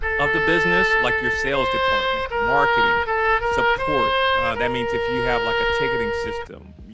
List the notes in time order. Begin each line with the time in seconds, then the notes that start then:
0.02 A4
1.52 C5
2.30 A#4
3.06 A4
3.40 A#4
3.78 C5
4.54 A#4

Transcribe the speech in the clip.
of the business, like your sales department, marketing, support. Uh, that means if you have like a ticketing system,